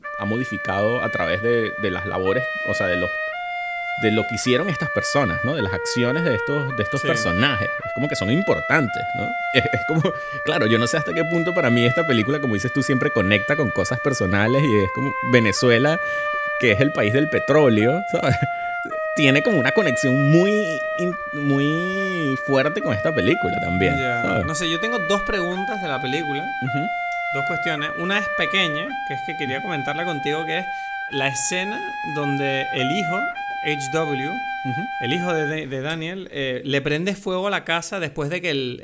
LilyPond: \new Staff \with { instrumentName = "trumpet" } { \time 4/4 \tempo 4 = 54 d''2 dis''4 f''4 | d''4 ais'4 d''4 e''4 | f''4 d''4 e''4 d''4~ | d''4 c''4 d''4 dis''4 |
f''4 dis''2 d''4~ | d''8 dis''8 f''4 d''4 g''4 | f''4 d''4 g''2 | gis''4 g''8 f''8 g''2 | }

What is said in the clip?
ha modificado a través de, de las labores, o sea, de los de lo que hicieron estas personas, ¿no? De las acciones de estos, de estos Sí. personajes. Es como que son importantes, ¿no? Es, es como, claro, yo no sé hasta qué punto para mí esta película, como dices tú, siempre conecta con cosas personales y es como Venezuela, que es el país del petróleo, ¿sabes? Tiene como una conexión muy, muy fuerte con esta película también. No sé, yo tengo dos preguntas de la película. Dos cuestiones. Una es pequeña, que es que quería comentarla contigo, que es la escena donde el hijo, HW, el hijo de, Daniel, eh, le prende fuego a la casa después de que el,